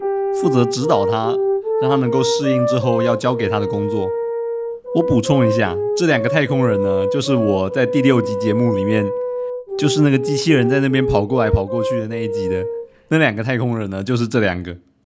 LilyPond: \new Staff \with { instrumentName = "horn" } { \time 4/4 \tempo 4 = 149 g'2 ais'4 g'4 | a'4 ais'4 d''4 c''4 | ais'1 | b'4 c''4 gis'4 cis''4 |
b'2 cis''4 b'4~ | b'1 | g'4 gis'4 g'4 gis'4 | ais'4 c''4 ais'2 | }